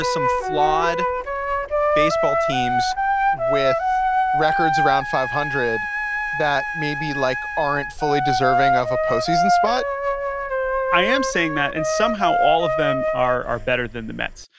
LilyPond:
\new Staff \with { instrumentName = "flute" } { \time 4/4 \tempo 4 = 143 b'4 fis'4 b'4 cis''4 | d''4 e''4 fis''4 g''4 | e''4 fis''4. g''4. | gis''1~ |
gis''2. fis''4 | f''4 dis''4 f''4 cis''4~ | cis''4 c''2 cis''4 | dis''4 f''4 dis''2 | }